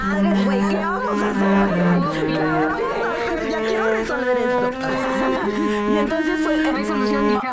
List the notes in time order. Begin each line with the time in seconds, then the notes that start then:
0.02 G3
1.01 G#3
1.34 G3
1.69 F3
2.04 D#3
2.70 A#3
3.38 A3
4.07 B3
4.72 C4
5.42 G#3
6.07 D#4
6.76 G#3